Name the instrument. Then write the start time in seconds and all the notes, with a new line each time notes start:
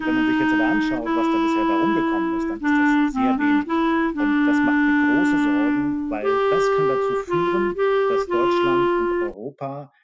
clarinet
0.00 D#4
1.02 E4
2.60 D4
3.12 C4
3.37 D4
3.65 E4
4.13 D4
6.21 G4
7.27 F4
7.74 G4
8.27 F4